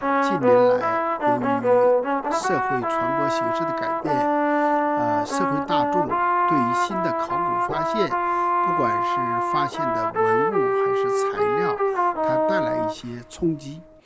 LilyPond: \new Staff \with { instrumentName = "trombone" } { \time 4/4 \tempo 4 = 148 cis'4 b4 e'4 d'8 cis'8 | b4 cis'8 d'16 e'16 fis'4 e'4~ | e'2 d'2~ | d'4 cis'4 d'4 f'4~ |
f'4 e'4 f'4 e'4 | f'1 | e'4 a'4 g'2 | gis'4 g'8 f'8 dis'2 | }